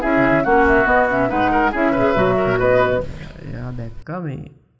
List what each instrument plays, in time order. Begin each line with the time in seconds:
0.00 bassoon C#4, clarinet E4, oboe G#4, flute E5
0.43 bassoon A#3, clarinet C#4, oboe F#4, flute F#5
0.67 flute E5
0.84 clarinet B3, bassoon B3, flute D#5
1.09 clarinet C#4, flute E5
1.28 bassoon G#3, clarinet D#4, oboe B4, flute F#5
1.51 oboe A#4
1.71 bassoon C#4, clarinet E4, oboe G#4, flute E5
1.91 clarinet G#4, oboe B4
2.15 bassoon F#3, clarinet F#4
2.37 oboe A#4
2.59 bassoon B3, oboe B4, flute D#5